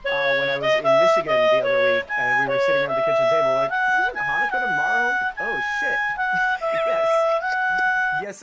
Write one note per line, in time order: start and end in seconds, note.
0.04 0.61 C#5
0.61 0.82 D#5
0.83 1.24 E5
1.26 1.62 D#5
1.62 2.03 C#5
2.08 2.47 G#5
2.47 2.87 C#5
2.87 3.69 E5
3.69 4.10 F#5
4.14 4.50 G#5
4.50 5.32 F#5
5.35 6.16 G#5
6.16 6.58 F#5
6.60 7.40 E5
7.40 8.23 F#5